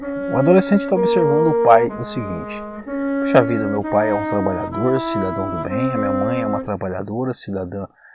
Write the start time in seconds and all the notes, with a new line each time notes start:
0.00 C#4
0.94 A#3
1.87 G#3
2.85 C#4
3.82 D#4
4.71 E4
5.68 C4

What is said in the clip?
o adolescente está observando o pai o seguinte: Puxa vida, meu pai é um trabalhador, cidadão do bem, a minha mãe é uma trabalhadora, cidadã